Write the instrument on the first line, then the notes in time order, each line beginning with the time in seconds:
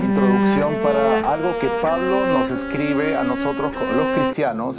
cello
0.00 G3
0.62 A3
1.24 A#3
1.88 C4
2.49 C#4
3.74 C4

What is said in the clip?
introducción para algo que Pablo nos escribe a nosotros, los cristianos,